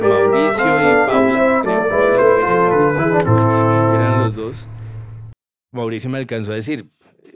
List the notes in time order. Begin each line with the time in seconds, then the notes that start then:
0.00 G3 G4 A#4 D5
0.31 E5
0.53 A3 C4 A4 F5
0.81 B3 D4
1.06 C4 E4 G4 E5
1.37 C5
1.63 F#3 A3 A4 D5
1.89 G#3 E4 B4
2.17 A3 C5
2.40 F3 F4 A4
2.70 D3 B4
2.97 E3 E4 G#4
3.11 D4
3.24 A2 C4 E4 A4